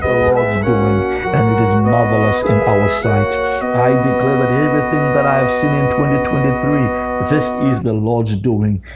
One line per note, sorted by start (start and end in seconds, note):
0.00 0.63 G#3
0.00 0.60 B3
0.00 0.62 G#4
0.00 0.31 D#5
0.35 0.62 E5
0.62 1.23 A#3
0.62 1.23 C#4
0.62 1.23 F#4
0.62 1.82 F#5
1.23 1.83 F#3
1.23 2.42 F#4
1.23 1.82 A#4
1.82 2.43 B3
1.82 3.02 B4
1.82 2.44 D#5
2.42 2.70 A#3
2.42 3.02 G#4
2.42 3.02 E5
2.70 3.00 G#3
3.02 3.60 A#3
3.02 7.82 F#4
3.02 3.64 C#5
3.02 3.60 F#5
3.60 7.80 B3
3.60 7.82 B4
3.60 7.80 D#5